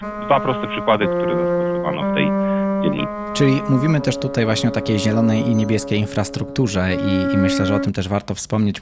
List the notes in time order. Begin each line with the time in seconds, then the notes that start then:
0.00 G#3
1.00 F3
1.99 G3
2.96 G#3
3.95 C#3
6.87 C#4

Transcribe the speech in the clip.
dwa proste przykłady, które zastosowano w tej dzielnicy. Czyli mówimy też tutaj właśnie o takiej zielonej i niebieskiej infrastrukturze i, i myślę, że o tym też warto wspomnieć.